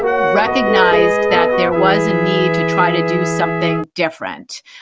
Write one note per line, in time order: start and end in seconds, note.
0.00 0.43 A#3
0.00 0.87 F#4
0.00 0.45 C#5
0.00 0.45 F#5
0.45 0.66 B3
0.45 3.84 B4
0.45 1.71 D#5
0.68 0.89 A3
0.88 1.32 G#3
0.88 1.29 G#4
1.29 1.72 B3
1.29 1.51 A4
1.51 1.73 F#4
1.71 3.84 E3
1.71 3.84 G#4
1.71 3.84 E5